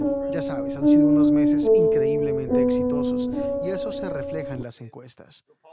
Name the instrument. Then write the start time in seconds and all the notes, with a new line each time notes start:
tuba
0.00 C#4
0.81 D4
1.63 A3
2.49 B3
3.32 C#4